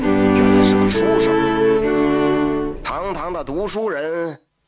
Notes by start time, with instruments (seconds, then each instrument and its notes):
0.00 cello G2, viola B3, violin D4 G4
0.92 cello C#3, viola A3, violin E4 A4
1.81 cello D3, violin D4 F#4